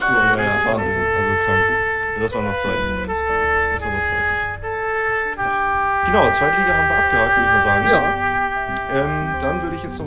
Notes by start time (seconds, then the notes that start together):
0.00 F#4
0.37 G#4
0.77 A4
2.31 B4
3.07 A4
3.80 G#4
4.63 A4
5.37 G4